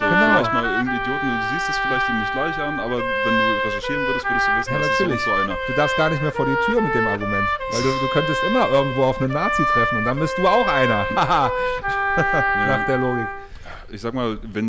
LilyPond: \new Staff \with { instrumentName = "oboe" } { \time 4/4 \tempo 4 = 142 d'4 e'8 fis'8 g'2~ | g'2. c''4~ | c''4 b'4 g'4 c''4 | d''4 c''2 ais'4 |
a'4 d''4 c''2~ | c''2 d''2 | c''2. b'4 | g'1 | }